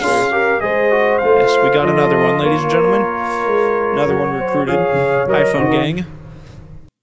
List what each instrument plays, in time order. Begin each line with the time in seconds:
0.00 tuba C#4, trombone F4, horn G#4, trumpet F5
0.31 trombone G4, horn A#4
0.60 tuba G#3, trombone G#4, horn C5, trumpet D#5
0.90 trombone F#4
1.18 tuba A3, trombone F4, trumpet F5
1.81 tuba F3, horn A4, trumpet D#5
2.42 tuba A#3, horn A#4, trumpet C#5
3.46 tuba G#3
4.07 tuba F#3, trombone F#4
4.38 horn C5
4.65 tuba F3, trombone G#4, horn C#5, trumpet F5
4.92 tuba C#3
5.26 tuba F#3, trombone A#4, trumpet D#5
5.57 tuba D#3, trombone F#4, horn C5
5.69 horn A#4